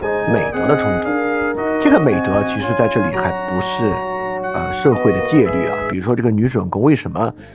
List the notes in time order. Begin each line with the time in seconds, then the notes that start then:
0.00 G#3 D#4 C5 G#5
0.27 A#3 D5
0.52 C4 G#4 D#5 F#5
1.04 D4 A#4 F5
1.56 D#4 F#4 D#5
1.84 C#4
2.06 C4 D#5 G#5
2.59 C#4 F4 C#5
3.12 F#3 F#4 A#5
4.42 F#5
4.91 B3 B4 D#5
5.17 A#3
5.42 G#3 G#4 E5